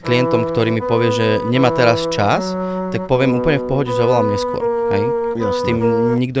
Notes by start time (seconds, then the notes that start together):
0.03 E3
0.78 B3
1.52 E3
2.32 F#3
3.09 B2
3.85 B3
4.59 A#3
5.38 B3
5.79 A#3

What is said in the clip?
klientom, ktorý mi povie, že nemá teraz čas, tak poviem úplne v pohode, že volám neskôr. Hej? Jasne. S tým nikto